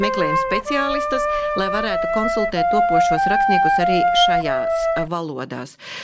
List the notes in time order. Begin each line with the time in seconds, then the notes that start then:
0.00 C5
0.65 D5
1.87 E5
2.54 F5
3.16 G5
3.79 F5
4.42 E5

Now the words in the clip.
meklējam speciālistus, lai varētu konsultēt topošos rakstniekus arī šajās valodās.